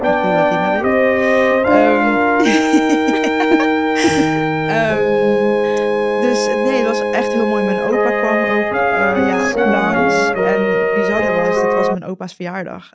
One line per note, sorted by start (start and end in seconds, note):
0.00 0.81 B3
0.00 0.79 D4
0.00 0.81 D5
0.00 0.83 G5
0.79 1.64 C4
0.79 1.60 G4
0.79 2.03 C5
0.79 1.64 D#5
1.64 2.42 D4
1.64 2.45 F4
1.64 2.44 F5
2.03 4.87 A#4
2.42 4.04 D#4
2.42 7.93 D#4
2.42 4.87 G5
4.06 4.87 D#3
4.87 8.70 G#3
4.87 8.74 C5
4.87 7.91 G#5
7.91 9.55 G#4
7.91 8.72 D#5
8.70 9.11 C#4
8.70 11.17 C#5
8.70 9.14 F5
9.15 9.52 C4
9.15 9.33 F#5
9.33 9.53 G#5
9.52 9.92 A#3
9.52 10.36 C#4
9.52 9.93 F#5
9.93 10.34 G#3
9.93 10.34 F5
10.34 11.15 F#3
10.34 11.15 A#4
10.34 11.95 D#5
11.15 11.95 G#3
11.15 11.55 G#4
11.15 11.95 C5
11.55 11.95 F#4